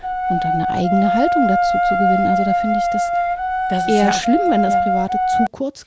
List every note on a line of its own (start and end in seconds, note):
0.00 0.82 F#5
0.82 3.36 F5
3.36 4.20 F#5
4.21 5.06 F5
5.07 5.47 F#5